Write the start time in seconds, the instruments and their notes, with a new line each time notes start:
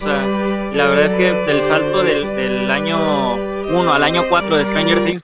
0.00 cello G3, viola G4, violin B4 D5
0.73 cello F#3, violin A4, viola A4
1.12 violin B4
1.44 cello D3, viola G4, violin C5
1.84 viola F#4
2.20 cello G3, viola G4, violin B4
3.63 cello C4, violin C5 D#5
4.38 cello G3, violin A#4 D5
4.75 viola F4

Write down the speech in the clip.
sea, y la verdad es que del salto del, del año uno al año cuatro de Stranger Things,